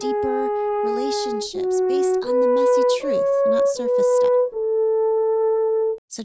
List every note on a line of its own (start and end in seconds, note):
0.00 1.49 G#4
1.53 2.24 F#4
2.24 2.99 B4
3.00 3.75 C#5
3.75 4.50 B4
4.52 5.98 A4